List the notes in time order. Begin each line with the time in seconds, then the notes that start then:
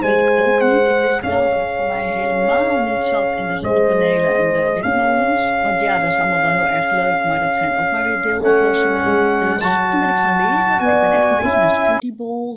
0.00 G#3 G#4 C5 G#5
0.60 F#5
1.22 C#4 C#5 F5
3.63 G#3 C5 D#5
4.82 C#4 C#5 F5
8.40 A3 C#4 F#5
9.04 G#3
9.60 F#3 F#4 A5
10.79 B3 D5 G#5
11.43 C#4 E4 E5